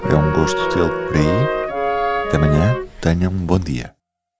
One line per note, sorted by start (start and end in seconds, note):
0.00 0.57 F#3
0.00 1.69 F#4
0.00 1.11 A#4
0.00 1.14 C#5
0.57 1.12 E3
1.11 1.67 D#3
1.11 1.67 C5
1.11 1.70 D#5
1.67 2.23 C#3
1.67 2.69 G#4
1.67 2.51 C#5
1.67 2.24 F5
2.23 2.79 G#3
2.23 2.80 D#5
2.52 2.80 C5
2.70 2.84 F#4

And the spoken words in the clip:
É um gosto tê-lo por aí. Até amanhã, tenha um bom dia.